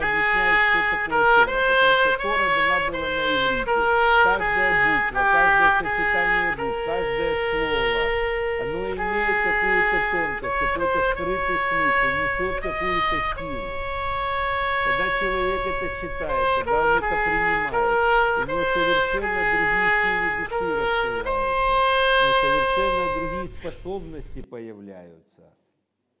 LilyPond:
\new Staff \with { instrumentName = "oboe" } { \time 4/4 \tempo 4 = 82 gis'4. ais'8 c''4 cis''4 | c''4 ais'4 gis'4 g'4 | gis'4 ais'2.~ | ais'16 gis'2 cis''8 c''8 cis''8.~ |
cis''4~ cis''16 dis''4 cis''4.~ cis''16~ | cis''2~ cis''16 c''8 ais'8 gis'8.~ | gis'16 ais'4 c''4 gis'4.~ gis'16 | ais'4 c''2. | }